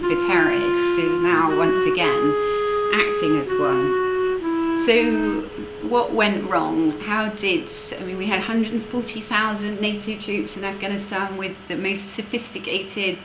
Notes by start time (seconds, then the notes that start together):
0.00 F4
1.47 F#4
1.99 G#4
3.46 F#4
4.39 E4
4.94 D#4
5.41 G#4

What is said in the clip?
for terrorists is now once again acting as one. So what went wrong? How did I mean we had 140,000 NATO troops in Afghanistan with the most sophisticated